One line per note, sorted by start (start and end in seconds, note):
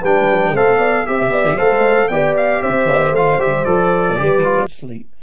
0.00 0.53 G3
0.00 0.56 D4
0.00 0.52 B4
0.00 0.56 G5
0.53 0.77 A3
0.53 1.06 A4
0.53 0.77 C5
0.53 1.06 F5
0.77 1.03 B3
0.77 1.03 D5
1.06 1.29 C4
1.06 1.58 G4
1.06 1.58 E5
1.06 1.32 E5
1.29 1.55 B3
1.29 1.56 D5
1.56 2.09 A3
1.56 2.10 A4
1.56 2.08 C5
1.56 2.08 F5
2.08 2.61 B3
2.08 3.15 G4
2.08 2.61 D5
2.08 2.34 G5
2.37 2.62 F5
2.61 2.87 C4
2.61 4.16 C5
2.61 3.14 E5
2.88 3.10 B3
3.10 3.36 A3
3.10 3.40 F5
3.16 3.39 F4
3.37 3.63 G3
3.37 3.65 G4
3.37 3.64 E5
3.64 4.17 F3
3.64 4.16 A4
3.64 4.67 D5
4.16 4.67 G3
4.16 4.42 G4
4.16 4.67 B4
4.43 4.67 F4